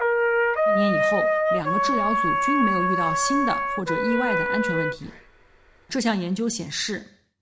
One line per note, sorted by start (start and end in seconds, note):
0.00 0.56 A#4
0.56 1.64 D#5
1.64 3.86 C#5
3.86 4.97 B4